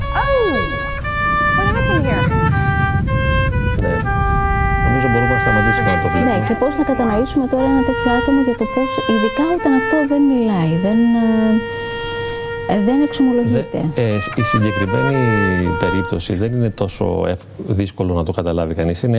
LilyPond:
\new Staff \with { instrumentName = "oboe" } { \time 4/4 \tempo 4 = 119 cis''2 d''4. c''8 | b'8 a'8 g'4 c''4 b'8 a'8 | g'1~ | g'2. ais'4~ |
ais'4 c''2 a'4 | ais'1~ | ais'1 | dis''8 d''8 c''8 ais'8 a'4 ais'4 | }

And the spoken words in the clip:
Oh! What happened here? Ναι. Νομίζω μπορούμε να σταματήσουμε να το Ναι, βλέπουμε. και πώς να κατανοήσουμε τώρα ένα τέτοιο άτομο για το πώς, ειδικά όταν αυτό δεν μιλάει, δεν, ε, ε, δεν εξομολογείται. Δε- ε, η συγκεκριμένη περίπτωση δεν είναι τόσο ευ- δύσκολο να το καταλάβει κανείς, είναι